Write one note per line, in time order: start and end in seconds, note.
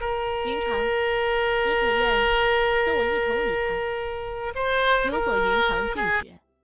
0.00 4.53 A#4
4.54 5.11 C5
5.12 5.96 A#4
5.96 6.23 G#4